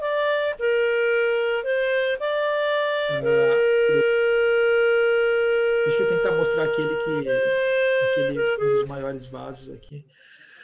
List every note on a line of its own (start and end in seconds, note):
0.00 0.54 D5
0.59 1.63 A#4
1.63 2.17 C5
2.19 3.22 D5
3.22 7.23 A#4
7.24 8.32 C5
8.34 8.57 A#4
8.57 8.84 G#4